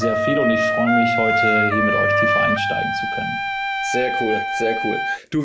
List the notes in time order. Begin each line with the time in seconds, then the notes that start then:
0.00 D#5
0.86 F5
1.70 D5
2.55 G5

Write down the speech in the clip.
sehr viel und ich freue mich, heute hier mit euch tiefer einsteigen zu können. Sehr cool, sehr cool. Du,